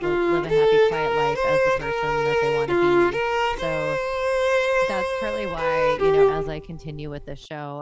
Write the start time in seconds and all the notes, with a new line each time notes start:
0.00 F4
0.49 A4
0.91 A#4
1.35 C5
1.81 A#4
2.68 F4
3.12 A#4
3.57 C5
5.58 B4
5.98 G4